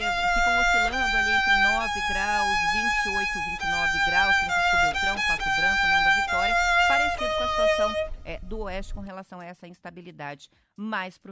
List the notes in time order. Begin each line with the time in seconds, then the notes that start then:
0.00 F5
0.92 G5
1.80 G#5
3.59 G5
4.48 F5
4.93 G5
5.16 G#5
5.39 G5
6.27 F5
7.18 D#5